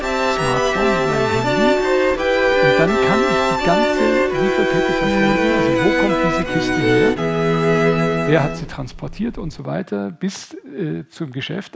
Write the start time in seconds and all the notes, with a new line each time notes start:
0.00 C4 G4 E5 A5
0.37 B3 A#5
0.56 B5
0.74 C4 A5
1.08 A3
1.43 D4 F#4 D5
1.79 D#4 C5
2.15 E4 G4 B4 G5
2.54 D4
2.86 C4 E5 A5
3.57 D4 F#4 D5
3.96 C5
4.28 E4 B4 G5
5.01 G3 E4
5.35 A3
5.75 B3 F#5
6.08 E5
6.45 B2 D#4 F#5
6.81 A4
7.16 E3 B3 G#4 E5